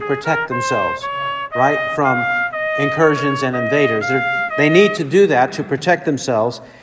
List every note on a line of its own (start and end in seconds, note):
0.00 0.24 G#4
0.24 0.49 A#4
0.50 1.00 C5
1.00 1.50 C#5
1.51 2.01 D#5
2.03 2.51 F5
2.51 3.00 D#5
3.00 3.50 C#5
3.52 4.00 D#5
4.00 4.50 F5
4.50 4.97 D#5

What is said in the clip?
protect themselves, right, from incursions and invaders. They're, they need to do that to protect themselves.